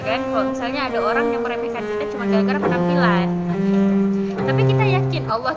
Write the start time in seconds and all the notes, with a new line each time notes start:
0.00 C4
0.88 A#3
1.77 G#3
2.18 G3
2.66 F3
3.52 G3
4.41 C3